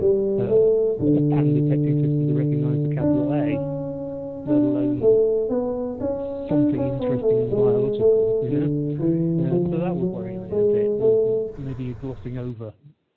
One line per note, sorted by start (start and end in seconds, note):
0.00 0.48 G3
0.48 0.98 A3
0.99 2.99 D3
3.00 3.49 D4
3.49 4.47 C#4
4.47 4.97 D4
5.00 5.49 A3
5.49 5.99 B3
6.00 6.48 C#4
6.48 6.73 D4
6.76 6.99 C#4
6.99 7.22 B3
7.22 7.47 A3
7.50 7.99 G#3
7.99 8.48 A3
8.48 8.98 D3
8.99 9.49 E3
9.50 10.00 F3
10.00 10.50 F#3
10.50 11.00 G#3
11.00 11.50 A3